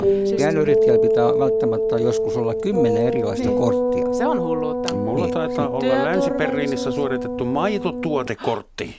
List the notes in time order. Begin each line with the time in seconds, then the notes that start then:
0.00 G3
0.65 A3
2.72 A#3
3.43 B3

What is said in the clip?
Mm. Siis... Siis- Pienyrittäjällä pitää välttämättä joskus olla kymmenen erilaista Niin. korttia. Se on hulluutta. Mulla Niin. taitaa olla Työturvallisuus. Länsi-Berliinissä suoritettu maitotuotekortti.